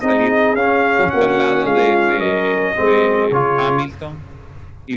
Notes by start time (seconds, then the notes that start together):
0.00 C4 D#4 G#4 D#5
0.54 C#4 F5
1.10 A#3 F#4 F#5
1.65 G#3 F4 F5
2.18 F#3 A#4 D#5
2.74 G#3 C4 G#4
3.30 C#3 F4 C#5